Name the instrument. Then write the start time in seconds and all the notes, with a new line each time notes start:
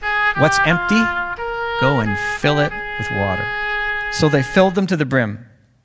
oboe
0.02 G#4
0.34 G4
0.68 F4
1.37 A#4
2.04 G#4
2.42 G4
2.69 G#4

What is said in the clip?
What's empty? Go and fill it with water. So they filled them to the brim.